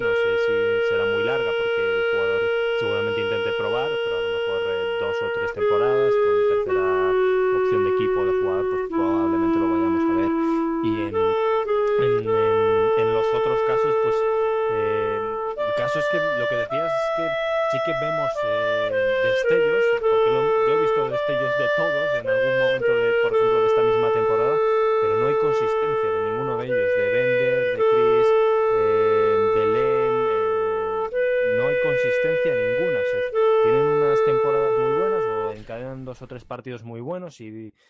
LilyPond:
\new Staff \with { instrumentName = "clarinet" } { \time 4/4 \tempo 4 = 54 ais'1~ | ais'4 gis'4 fis'2 | e'2 a'8 gis'8 a'4~ | a'2 d''4 e''4~ |
e''8 d''8 c''8 ais'8 a'4 d''4 | c''8 ais'8 a'2. | b'4 a'2. | b'2 a'2 | }